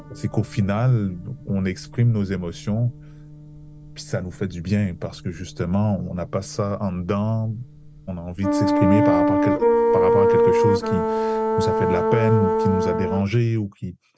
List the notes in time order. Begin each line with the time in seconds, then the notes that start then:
0.00 D3
8.41 D4
9.59 A#3
10.81 A3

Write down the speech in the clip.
qu'au final, on exprime nos émotions, puis ça nous fait du bien parce que justement, on n'a pas ça en dedans, on a envie de s'exprimer par rapport, par rapport à quelque chose qui nous a fait de la peine ou qui nous a dérangé ou qui,